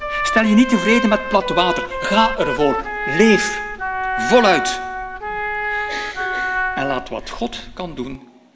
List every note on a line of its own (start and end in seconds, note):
0.00 0.42 D5
0.42 1.38 C5
1.40 1.87 B4
1.90 2.37 C5
2.37 2.58 B4
2.58 2.82 A4
2.84 3.78 G#4
3.78 5.20 F#4
5.20 6.14 G#4
6.14 7.09 F#4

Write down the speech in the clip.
Stel je niet tevreden met plat water. Ga ervoor. Leef voluit. En laat wat God kan doen,